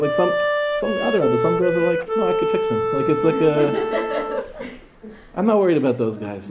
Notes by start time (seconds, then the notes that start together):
0.00 D5
0.82 C#5
1.20 A4
1.61 B4
2.07 A4